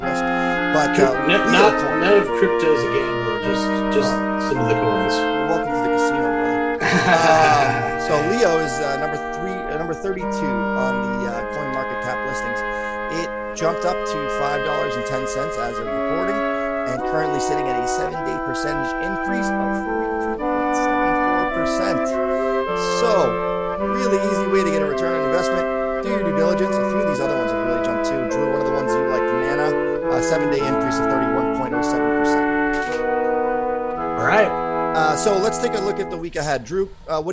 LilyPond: <<
  \new Staff \with { instrumentName = "flute" } { \time 4/4 \tempo 4 = 53 f''4 dis''4 d''4 dis''4 | f''2 dis''2~ | dis''2 c''2 | dis''2 e''4 fis''4 |
g''2 fis''4 e''4 | d''2 e''4 d''4 | e''4 c''4 b'4 a'4~ | a'4 b'4 gis'2 | }
  \new Staff \with { instrumentName = "oboe" } { \time 4/4 gis'4 g'8 a'8 ais'2 | c''4 ais'8 gis'8 g'2~ | g'4 ais'4 gis'2 | c''2 cis''4 b'4~ |
b'2 d''4. c''8~ | c''4 b'4 c''4 b'4~ | b'4. a'4 gis'8 e'4 | fis'2 e'2 | }
  \new Staff \with { instrumentName = "clarinet" } { \time 4/4 c'8 d'8 dis'4 f'4 dis'4~ | dis'4 d'4 ais2~ | ais4 dis'2. | gis'2. fis'4 |
e'2 d'4 e'8 fis'16 g'16 | a'4 g'2~ g'8 fis'8 | e'4. f'4 e'16 d'16 cis'4 | d'4 b2. | }
  \new Staff \with { instrumentName = "bassoon" } { \time 4/4 f4 c'4 ais8 gis8 g4 | a4 ais4 dis2~ | dis4 g4 gis2~ | gis2 cis'4 dis'4 |
e'4 g8 a8 b4 c'4 | f4 g4 c'4 g4 | gis4 a4 d8 e8 a,4 | d4 dis4 e2 | }
>>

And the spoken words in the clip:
risk. But uh, not, coin, none of crypto is a gamble. Just just oh, some of the coins. Welcome to the casino, brother. um, so Leo is uh, number three, uh, number 32 on the uh, coin market cap listings. It jumped up to $5.10 as of recording and currently sitting at a seven day percentage increase of 42.74%. So, really easy way to get a return on investment. Do your due diligence. A few of these other ones have really jumped too. Drew, one of the ones you liked, Mana, a seven day increase of 31.07%. All right. Uh, so let's take a look at the week ahead. Drew, uh, what